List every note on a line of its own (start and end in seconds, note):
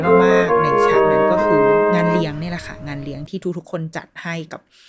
0.00 0.47 A3
0.00 0.46 C4
0.00 0.44 C5
0.00 0.25 F5
0.28 0.47 D#5
0.46 0.69 A#3
0.46 0.92 F4
0.46 1.34 A#4
0.46 1.36 C#5
0.69 0.91 G#3
0.91 1.35 G3
0.91 2.26 D#4
1.36 2.26 G#3
1.36 2.25 G#4
1.36 2.25 C5